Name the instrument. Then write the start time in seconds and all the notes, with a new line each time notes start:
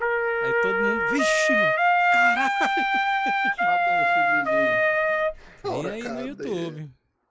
trumpet
0.00 A#4
1.18 D#5
1.77 F5
2.35 G5
3.57 F5
4.45 D#5